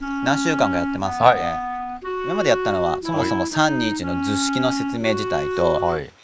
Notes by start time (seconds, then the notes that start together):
0.00 C#4
1.00 B3
2.02 F#4
3.02 E4
3.50 D#4
4.00 C#4
5.00 F#4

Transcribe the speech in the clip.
何週間かやってますので、はい。今までやったのはそもそも321の図式の説明自体と、はい。